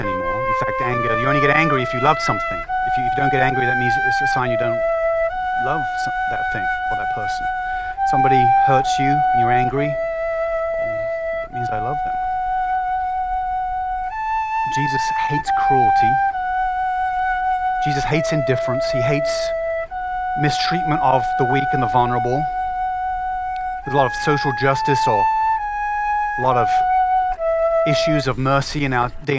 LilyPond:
\new Staff \with { instrumentName = "flute" } { \time 4/4 \tempo 4 = 68 c''4 d''4 e''4 fis''4 | g''4 e''4 fis''2~ | fis''4 g''4 fis''4 e''4~ | e''4 fis''2. |
a''4. g''4 fis''4.~ | fis''8 e''2 fis''4.~ | fis''2. gis''4 | a''4 gis''4 fis''4 e''4 | }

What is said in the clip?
anymore. In fact, anger, you only get angry if you love something. If you, if you don't get angry, that means it's a sign you don't love that thing or that person. Somebody hurts you and you're angry, well, that means I love them. Jesus hates cruelty. Jesus hates indifference. He hates mistreatment of the weak and the vulnerable. There's a lot of social justice or a lot of issues of mercy in our day